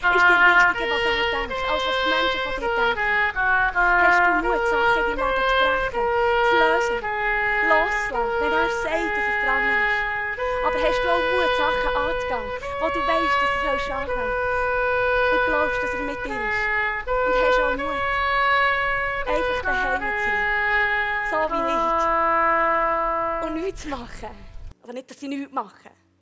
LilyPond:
\new Staff \with { instrumentName = "oboe" } { \time 4/4 \tempo 4 = 81 f'4 ais'4 c''4. ais'8 | gis'8 fis'8 f'4 ais'4 c''4 | ais'4. gis'4. ais'4 | gis'2 b'2~ |
b'4 cis''2 b'4~ | b'2 gis'4 b'4 | cis''2 b'8 fis'8 gis'4~ | gis'4 e'2. | }